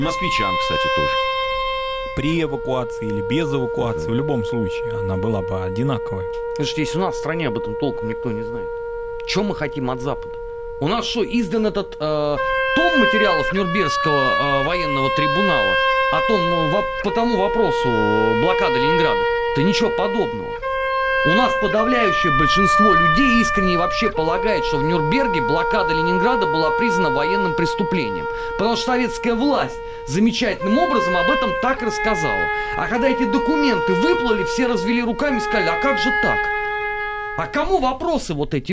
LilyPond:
\new Staff \with { instrumentName = "oboe" } { \time 4/4 \tempo 4 = 51 c''2 ais'2~ | ais'1~ | ais'2~ ais'8 c''4 cis''8~ | cis''8 c''2 ais'4.~ |
ais'4. c''4 d''4.~ | d''8 ais'2.~ ais'8~ | ais'2 c''4 gis'4 | ais'2 gis'2 | }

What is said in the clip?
москвичам, кстати, тоже. при эвакуации или без эвакуации, в любом случае она была бы одинаковой. Слушайте, если у нас в стране об этом толком никто не знает. Что мы хотим от Запада? У нас что, издан этот э, том материалов Нюрнбергского э, военного трибунала о том, во, по тому вопросу блокады Ленинграда? Да ничего подобного. У нас подавляющее большинство людей искренне вообще полагает, что в Нюрнберге блокада Ленинграда была признана военным преступлением. Потому что советская власть замечательным образом об этом так рассказала. А когда эти документы выплыли, все развели руками и сказали, а как же так? А кому вопросы вот эти